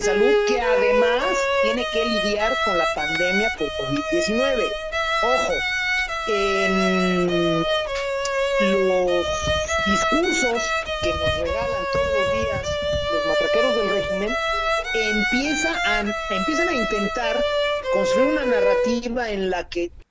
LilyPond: \new Staff \with { instrumentName = "violin" } { \time 4/4 \tempo 4 = 101 gis'4 b'4 cis''4 dis''4 | e''4 fis''4 dis''2~ | dis''16 e''4 fis''4 e''4.~ e''16~ | e''16 dis''4 cis''2 dis''8.~ |
dis''16 e''4 fis''8 e''8 dis''4 cis''8.~ | cis''4~ cis''16 d''2~ d''8. | e''4 fis''4 g''8 f''8 e''4~ | e''4 d''4 c''4 b'4 | }